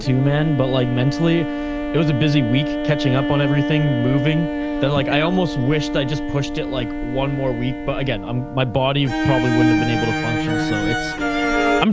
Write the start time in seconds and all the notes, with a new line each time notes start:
0.00 A#3 D4 A#4 F5
9.06 D#4 G5
9.77 D#3
10.49 F#5
11.17 A#3 D4 F5
11.52 G#4